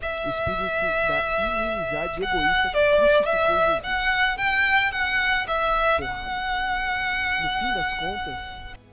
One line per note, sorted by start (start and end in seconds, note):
0.01 2.20 E5
2.22 2.73 F#5
2.73 3.25 D5
3.25 3.80 E5
3.83 4.37 F#5
4.37 4.91 G5
4.91 5.46 F#5
5.47 6.01 E5
6.01 8.73 F#5